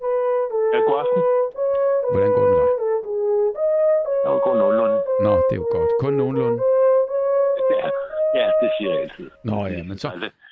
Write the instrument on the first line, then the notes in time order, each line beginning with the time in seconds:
horn
0.00 B4
0.50 A4
1.00 B4
1.54 C#5
2.03 B4
2.78 A4
3.03 G#4
3.55 D#5
4.05 C#5
5.06 C5
5.57 A#4
6.03 G#4
6.33 A#4
6.58 C5
7.07 C#5
7.57 C5
7.81 C#5
8.09 D#5
8.83 C#5